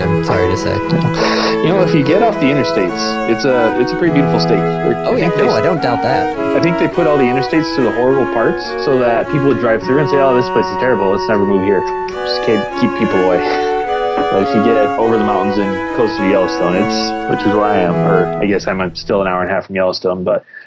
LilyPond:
<<
  \new Staff \with { instrumentName = "flute" } { \time 4/4 \tempo 4 = 104 b'2 cis''4 b'4 | e''4 fis''2 e''4~ | e''4 dis''8 e''8 fis''4 e''4 | fis''4 gis''2.~ |
gis''4 ais''2. | a''4 gis''2 fis''4~ | fis''4 f''4 fis''4 gis''4~ | gis''4 fis''2 e''4 | }
  \new Staff \with { instrumentName = "violin" } { \time 4/4 gis'8 a'8 b'4. a'8 gis'8 a'8 | b'4 cis''4 b'8 fis'8 gis'4~ | gis'4 b'4 ais'4 gis'8 ais'8 | b'2 cis''2~ |
cis''1~ | cis''4 d''4 cis''4 a'4 | d''4 cis''4 b'2 | cis''2 b'8 a'8 gis'4 | }
  \new Staff \with { instrumentName = "clarinet" } { \time 4/4 e'1~ | e'2 dis'4 b4~ | b4 gis'4 cis'8 dis'8 e'4 | fis'4 e'4 f'4 fis'4 |
f'4 fis'2.~ | fis'2 f'4 fis'4 | gis'2 fis'4 e'4~ | e'2 dis'4 b4 | }
  \new Staff \with { instrumentName = "double bass" } { \time 4/4 e8 fis8 gis8 e8 a4 e8 fis8 | gis4 a4 b4 e4~ | e4 gis4 ais8 b8 cis'4 | dis'4 e'8 dis'8 cis'8 b8 ais8 b8 |
cis'4 fis2.~ | fis4 b4 cis'8 d'4. | b4 cis'4 dis'4 e'8 dis'8 | cis'8 b8 a4 b4 e4 | }
>>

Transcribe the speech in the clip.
I'm sorry to say. You know, if you get off the interstates, it's a it's a pretty beautiful state. They're, Oh I yeah, they- no, I don't doubt that. I think they put all the interstates to the horrible parts so that people would drive through and say, "Oh, this place is terrible. Let's never move here." Just keep keep people away. But if you get over the mountains and closer to Yellowstone, it's which is where I am, or I guess I'm still an hour and a half from Yellowstone, but